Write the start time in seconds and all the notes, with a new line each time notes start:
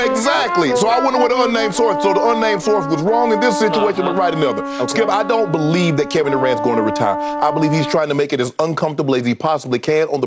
0.01 C4
0.22 E4
0.45 F4
0.66 B3
0.89 E4
1.12 D4
1.30 C4
1.53 C#4
1.74 D4
2.61 C#4
3.09 D4
3.93 C#4
6.25 D4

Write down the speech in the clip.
Exactly. So I wonder what the unnamed source. So the unnamed source was wrong in this situation, but uh-huh. right in the other. Skip, I don't believe that Kevin Durant's going to retire. I believe he's trying to make it as uncomfortable as he possibly can on the